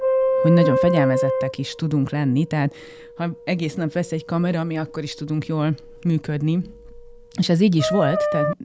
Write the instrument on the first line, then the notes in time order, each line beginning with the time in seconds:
horn
0.00 C5
1.55 A#4
7.79 D#5
8.15 D5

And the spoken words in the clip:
hogy nagyon fegyelmezettek is tudunk lenni, tehát ha egész nap vesz egy kamera, mi akkor is tudunk jól működni. És ez így is volt, tehát